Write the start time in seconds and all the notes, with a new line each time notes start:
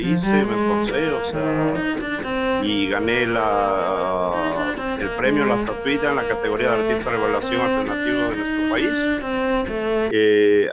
0.02 F3
0.23 G3
0.43 G#3
0.90 A#3
1.33 D#3
1.75 D#4
2.00 D4
2.23 C4
2.65 A#3
4.33 D#4
4.55 D4
4.77 C4
5.00 A#3
5.22 G#3
5.68 A#3
6.57 A3
7.02 A#3
7.41 C4
7.88 D4
8.34 D#4
8.79 D4
9.21 C4
9.68 A3